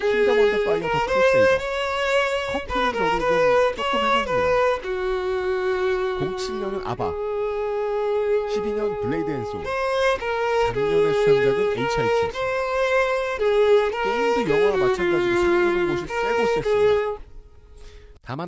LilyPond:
\new Staff \with { instrumentName = "violin" } { \time 4/4 \tempo 4 = 112 gis'4. ais'8 c''4 cis''4~ | cis''4 b'8 ais'8 b'4 cis''4 | b'4 fis'2.~ | fis'4 gis'2.~ |
gis'2 c''4 ais'4 | gis'2 ais'4 c''4~ | c''4 gis'4 ais'4 gis'8 fis'8 | f'2 ais'4 gis'4 | }